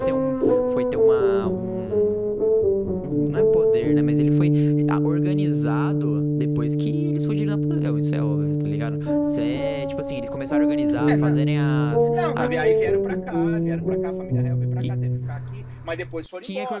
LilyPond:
\new Staff \with { instrumentName = "tuba" } { \time 4/4 \tempo 4 = 126 c'4 b4 a8 g8 fis4 | gis4 a8 g8 fis8 d8 a4 | d1~ | d1~ |
d2. d'4 | cis'2 d'4 d4~ | d4 ais4 b8 a8 g8 fis8 | e4 fis4 b,2 | }